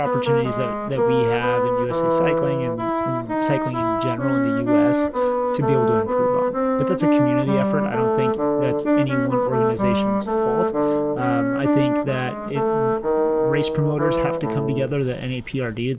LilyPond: \new Staff \with { instrumentName = "bassoon" } { \time 4/4 \tempo 4 = 129 b8 ais8 gis4 ais4 b4 | e2 e'4 dis'4 | e'4 cis'4 d'4 b4 | a4 b4 c'4 d'4 |
g4 a4 d4 d'8 cis'8 | b8 a8 g4 a4 d4 | cis'4 d'4 gis4 a4 | dis2 e4 a,4 | }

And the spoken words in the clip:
opportunities that that we have in USA Cycling and in cycling in general in the US to be able to improve on. But that's a community effort. I don't think that's any one organization's fault. Um, I think that it race promoters have to come together. The NAPRD,